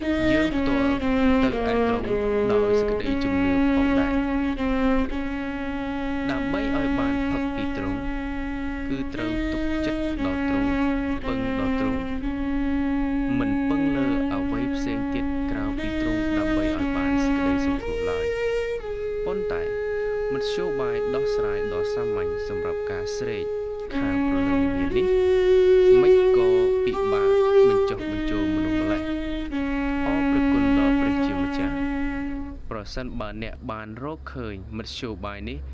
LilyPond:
\new Staff \with { instrumentName = "viola" } { \time 4/4 \tempo 4 = 59 dis'8 cis'8 c'8 ais8 gis4 cis'4~ | cis'8 c'8 cis'2.~ | cis'4 dis'4 cis'4 c'4 | cis'2.~ cis'8 dis'8~ |
dis'8 cis'4 ais'4 gis'4.~ | gis'2.~ gis'8 cis'8~ | cis'8 fis'2 g'4 dis'8~ | dis'4 cis'2. | }